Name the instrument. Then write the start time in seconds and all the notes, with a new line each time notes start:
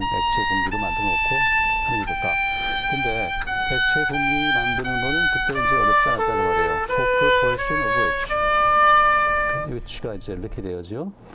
oboe
0.00 A#5
0.71 A5
2.07 G5
3.46 F#5
4.13 G5
4.84 F#5
5.54 D5
6.18 A4
6.88 B4
7.57 C#5
8.29 D5